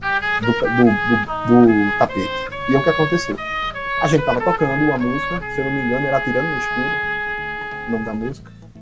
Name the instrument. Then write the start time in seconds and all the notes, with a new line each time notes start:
oboe
0.02 G4
0.20 G#4
0.42 A#4
0.64 G4
0.85 G#4
1.27 D#4
1.67 G#4
2.08 C5
2.50 C#5
3.37 D#5
3.73 C#5
4.16 B4
4.39 A4
4.58 G#4
4.99 C#5
5.40 G#4